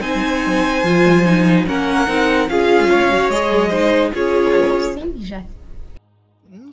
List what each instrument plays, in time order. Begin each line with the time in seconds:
0.00 cello C4, viola D#4, violin C5 G#5
0.82 cello F3, viola F4
1.25 viola D#4
1.66 cello A#3, viola C#4, violin A#4 F#5
2.06 cello C4, viola D#4
2.48 cello C#4, viola F4, violin G#4 F5
2.89 violin C#5
3.11 viola F#4
3.29 cello G#3, viola G#4, violin D#5
3.69 viola D#4, violin C5
4.13 cello C#4, viola F4, violin G#4 C#5